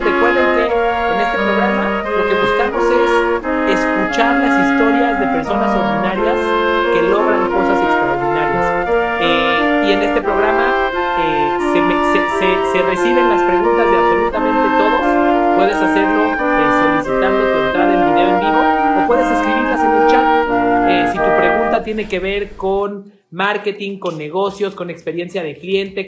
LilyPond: <<
  \new Staff \with { instrumentName = "flute" } { \time 4/4 \tempo 4 = 88 cis''8 dis''8 f''4 dis''2 | cis''4 dis''4 f''2 | dis''8 cis''8 c''4 cis''4 f''4~ | f''2. g''4 |
a''4 ais''2 a''4 | ais''4 a''4 f''4 g''4~ | g''4 dis''4 f''4 g''4 | f''8 g''16 gis''16 g''4 f''4 dis''4 | }
  \new Staff \with { instrumentName = "oboe" } { \time 4/4 gis'4 cis''2 c''4 | ais'4 gis'2. | ais'4 c''4. a'8 ais'4 | a'4 d''2 c''4~ |
c''4 d''4. c''4. | d''4 c''4. ais'4 c''8 | d''4 c''4. ais'4. | c''4 ais'4. gis'8 g'4 | }
  \new Staff \with { instrumentName = "clarinet" } { \time 4/4 f'4 ais'2 gis'4 | f'4 dis'4 cis'4. c'8 | ais4 f'2.~ | f'4 ais'2 g'4 |
f'2 g'4 f'4~ | f'4 dis'4 f'4 dis'4 | d'4 g'4 f'4 dis'8 d'8 | dis'2 d'4 ais4 | }
  \new Staff \with { instrumentName = "bassoon" } { \time 4/4 cis'8 c'8 ais4 g4 gis4 | ais4 c'4 cis'2 | g4 a4 ais8 c'8 cis'8 dis'8 | f'8 f8 ais8 c'8 d'4 e'4 |
f'4 d'4 e'4 f'4 | ais4 c'4 d'4 dis'4 | b4 c'4 d'4 dis'4 | gis4 ais4 ais,4 dis4 | }
>>